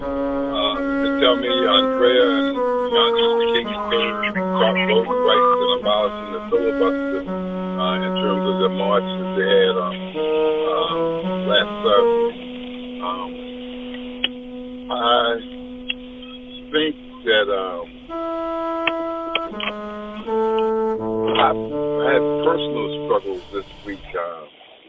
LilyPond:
\new Staff \with { instrumentName = "bassoon" } { \time 4/4 \tempo 4 = 83 cis4 cis'4 c'4 cis'8 b8 | ais4 gis4 fis4 b4 | gis4 cis'4 fis2~ | fis2 dis4 e8 fis8 |
gis8 ais8 b2.~ | b1~ | b4 e'2 gis4 | a4 a,4 d2 | }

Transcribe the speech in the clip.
um, they tell me Arndrea and Martin Luther King III sought voting rights and abolishing the filibuster uh, in terms of the march that they had on um, last Saturday. Um, I think that um, I've had personal struggles this week uh,